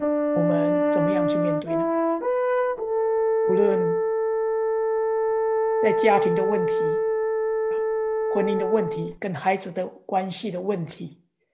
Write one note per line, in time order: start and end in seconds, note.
0.00 1.65 D4
1.65 2.21 E4
2.21 2.76 B4
2.78 9.16 A4